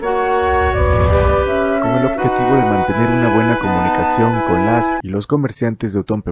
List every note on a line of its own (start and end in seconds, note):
0.00 0.71 A#3
0.00 1.09 F#4
0.00 1.08 C#5
0.00 0.73 F#5
0.73 1.45 B3
0.73 1.44 D5
1.09 1.80 G4
1.09 1.81 B4
1.45 2.16 C#4
1.45 2.18 E5
1.80 2.15 A4
1.80 2.17 A4
2.15 2.88 D#4
2.15 2.86 F#4
2.15 5.00 B4
2.15 2.87 F#5
2.87 3.59 E4
2.87 3.60 E4
2.87 3.59 G#5
3.59 4.30 B3
3.59 4.31 D#4
3.59 4.32 A5
4.30 5.00 E4
4.30 5.00 G#5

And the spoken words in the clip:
Con el objetivo de mantener una buena comunicación con las y los comerciantes de Otompe